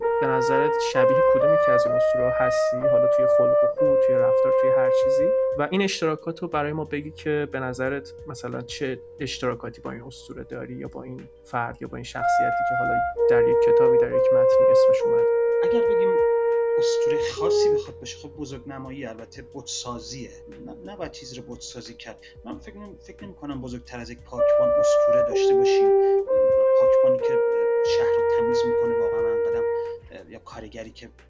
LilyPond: \new Staff \with { instrumentName = "horn" } { \time 4/4 \tempo 4 = 64 ais'4 c''8 d''8 dis''4 d''4 | c''2 ais'2~ | ais'1~ | ais'4 f''4 ais'4 c''4 |
ais'2~ ais'8 gis'8 ais'4~ | ais'1~ | ais'2 d''4 g'4 | c''4 ais'2. | }